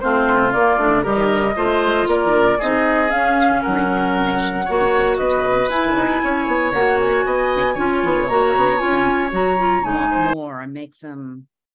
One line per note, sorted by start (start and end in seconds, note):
0.00 0.53 A3
0.00 0.52 C4
0.00 1.02 F4
0.00 0.52 C5
0.52 0.77 A#3
0.52 0.79 A#3
0.52 1.04 D5
0.77 1.03 A3
0.77 1.03 D4
1.02 1.56 G3
1.02 1.55 G4
1.02 1.54 A#4
1.02 2.09 D#5
1.55 2.06 A3
1.55 2.59 F4
1.55 2.08 C5
2.06 2.58 A#3
2.06 2.58 A#4
2.06 2.61 D5
2.58 3.11 C4
2.58 3.09 D#4
2.58 3.61 G#4
2.58 3.10 D#5
3.09 4.64 C#4
3.09 3.63 C#4
3.09 3.62 F5
3.62 4.68 F#3
3.62 4.65 A#4
3.62 5.17 F#5
4.65 5.18 A#3
4.65 5.70 F#4
4.65 5.16 C#5
5.17 5.69 B3
5.17 6.22 B4
5.17 5.68 D#5
5.69 5.95 E4
5.69 6.74 E4
5.69 6.72 G#5
5.95 6.21 D#4
6.23 6.47 C#4
6.23 7.25 C#5
6.47 6.73 B3
6.73 7.25 A#3
6.73 7.76 F#4
6.73 6.98 F#5
6.99 8.28 G#5
7.25 7.76 B3
7.25 7.73 D#5
7.73 8.03 C#4
7.73 8.27 F4
7.73 10.06 C#5
8.04 8.29 B3
8.28 8.55 A#3
8.28 8.77 F#4
8.28 8.78 A#5
8.57 8.81 B3
8.77 9.32 C#4
8.77 9.29 F4
8.77 9.29 G#5
9.30 9.83 F#3
9.30 9.56 F#4
9.30 9.83 A#5
9.58 9.82 F4
9.82 10.34 G#3
9.82 10.34 D#4
9.82 10.34 G#5
10.11 10.34 C5